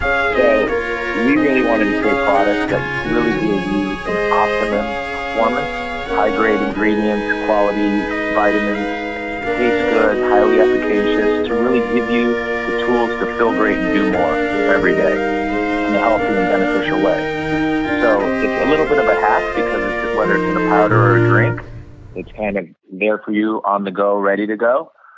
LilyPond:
<<
  \new Staff \with { instrumentName = "trumpet" } { \time 4/4 \tempo 4 = 89 f''8 dis''8 cis''4 dis''4 f''8 fis''8 | gis''2 dis''4 f''4~ | f''4 fis''4 gis''2 | dis''4 f''2 dis''4~ |
dis''4 d''2. | dis''4 f''4 dis''8 f''4.~ | f''4 g''2 dis''4 | f''8 dis''8 d''4 c''4 ais'4 | }
  \new Staff \with { instrumentName = "viola" } { \time 4/4 gis'4 ais'4 gis'2 | cis''2 c''4 cis''4~ | cis''2 b'2~ | b'2 ais'4 fis'4 |
gis'4 ais'2.~ | ais'8 a'8 ais'2 c''4 | ais'2. c''4~ | c''4. ais'4 a'8 f'4 | }
  \new Staff \with { instrumentName = "cello" } { \time 4/4 cis'8 dis'8 f'4 dis'4 cis'8 dis'8 | f'8 fis'8 gis'2.~ | gis'4 cis'4 dis'2~ | dis'2 d'4 dis'4~ |
dis'4 f'2. | dis'4 d'4 dis'2 | d'4 dis'4. f'8 g'4 | f'2 dis'4 d'4 | }
  \new Staff \with { instrumentName = "tuba" } { \time 4/4 cis'8 c'8 ais4 c'4 cis'4 | cis8 dis8 f8 fis8 gis4 cis'4 | b4 ais4 gis2~ | gis2 ais8 b4.~ |
b4 ais2. | c'4 ais8 gis8 g4 gis4 | ais4 dis4 dis'8 d'8 c'8 ais8 | a4 ais4 f4 ais,4 | }
>>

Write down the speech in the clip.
So we really wanted to create products that really gave you an optimum performance, high grade ingredients, quality vitamins, taste good, highly efficacious to really give you the tools to feel great and do more every day in a healthy and beneficial way. So it's a little bit of a hack because it's whether it's in a powder or a drink, it's kind of there for you on the go, ready to go.